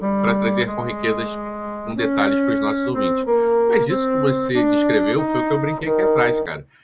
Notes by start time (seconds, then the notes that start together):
0.00 G3
0.65 G#3
1.95 C#4
2.93 C4
3.25 A#3
3.88 C4
4.53 D4
5.16 D#4
5.84 D#3